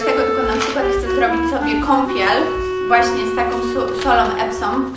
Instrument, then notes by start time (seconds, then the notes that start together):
clarinet
0.00 A4
0.79 G4
1.03 F#4
1.27 E4
1.58 D4
1.83 C#4
2.06 F#4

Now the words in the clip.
tego, tylko na przykład chcę zrobić sobie kąpiel właśnie z taką solą Epsom, w